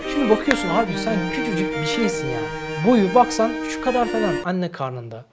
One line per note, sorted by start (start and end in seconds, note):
0.00 0.43 C4
0.00 0.42 D#4
0.00 0.44 G4
0.00 0.43 D#5
0.43 0.64 A#3
0.43 0.87 D4
0.43 4.44 A#4
0.43 0.86 F5
0.65 0.85 G#3
0.85 1.07 G3
0.85 1.90 D#4
0.85 1.71 G5
1.08 1.29 F3
1.31 1.72 D#3
1.71 2.12 A#3
1.71 2.11 F5
1.90 2.11 D4
2.11 3.18 D#3
2.11 4.01 D#4
2.11 3.80 G5
3.18 4.03 D#4
3.83 4.02 G#5
4.01 4.44 D4
4.01 4.44 F4
4.01 4.44 A#5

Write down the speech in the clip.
Şimdi bakıyorsun abi sen küçücük bir şeysin yani. Boyu baksan şu kadar falan anne karnında.